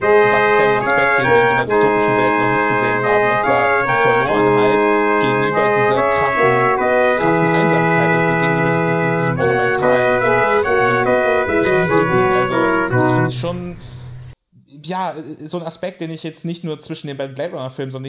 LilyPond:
<<
  \new Staff \with { instrumentName = "trumpet" } { \time 4/4 \tempo 4 = 144 dis''2 f''4 g''4 | gis''2.~ gis''16 dis''8.~ | dis''16 f''4 g''4 gis''4.~ gis''16~ | gis''4~ gis''16 dis''4 e''4.~ e''16~ |
e''16 dis''4 e''2~ e''8.~ | e''2~ e''8 fis''4 dis''8~ | dis''8 e''4 fis''4 dis''4 e''8 | dis''8 cis''2~ cis''8 b'4 | }
  \new Staff \with { instrumentName = "trumpet" } { \time 4/4 c''2 cis''2 | c''1~ | c''16 cis''2 c''4.~ c''16~ | c''2~ c''16 cis''4.~ cis''16~ |
cis''16 b'2.~ b'8.~ | b'2~ b'8 cis''4 b'8~ | b'4. cis''4 b'4.~ | b'2 ais'4 fis'4 | }
  \new Staff \with { instrumentName = "saxophone" } { \time 4/4 gis'2. ais'4 | dis'2.~ dis'16 gis'8.~ | gis'4~ gis'16 ais'4 dis'4.~ dis'16~ | dis'4~ dis'16 gis'2 fis'8.~ |
fis'4~ fis'16 gis'2~ gis'8.~ | gis'2~ gis'8 fis'4.~ | fis'8 gis'4 fis'2 e'8 | fis'8 gis'8 fis'4 e'4 dis'4 | }
  \new Staff \with { instrumentName = "tuba" } { \time 4/4 gis2 cis'4 ais4 | gis1~ | gis16 cis'4 ais4 gis4.~ gis16~ | gis2~ gis16 cis'4 ais8.~ |
ais16 b4 e2~ e8.~ | e2~ e8 ais4 b8~ | b8 ais8 gis8 ais4 b8 ais8 gis8 | fis8 e8 fis2 b,4 | }
>>